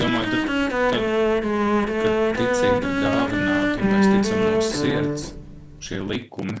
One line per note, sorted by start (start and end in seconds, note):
0.00 0.23 E4
0.23 0.47 D#4
0.47 0.70 C#4
0.70 0.94 B3
0.95 1.42 A3
1.42 1.87 G#3
1.87 2.35 A3
2.35 2.82 B3
2.82 3.29 C#4
3.30 3.77 D4
3.79 4.23 G3
4.23 4.71 A3
4.74 5.21 D3